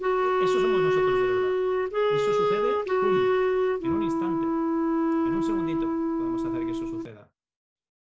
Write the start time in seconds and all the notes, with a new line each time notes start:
0.00 F#4
1.91 G#4
2.86 F#4
3.79 E4